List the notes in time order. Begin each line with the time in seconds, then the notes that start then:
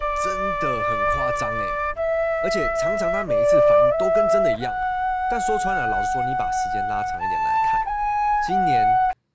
0.00 D5
1.95 E5
3.27 D5
3.91 E5
4.59 F#5
7.18 A5
7.84 G#5
8.47 F#5